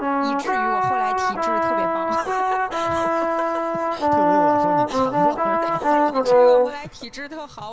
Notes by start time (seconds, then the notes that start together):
0.00 C#4
0.46 F#4
1.36 E4
2.25 F#4
2.71 E4
4.00 D4
4.91 C4
5.11 D4
5.37 E4
5.82 D4
6.13 C4
6.24 B3